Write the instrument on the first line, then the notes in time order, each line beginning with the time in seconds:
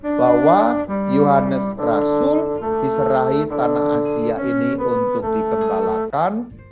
bassoon
0.02 D4
0.87 G3
1.77 D3
2.60 A3
3.48 D3
4.35 C#4
4.77 B3
5.21 A3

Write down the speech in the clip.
bahwa Yohanes Rasul diserahi tanah Asia ini untuk dikembalakan